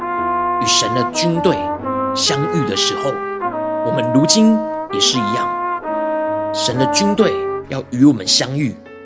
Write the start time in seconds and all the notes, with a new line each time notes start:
0.00 F4
1.13 D#4
1.34 D4
1.82 C4
2.26 G#4
2.73 G4
3.40 F4
3.52 D#4
4.89 G4
5.13 F4
5.83 D#4
6.75 D4
7.17 G4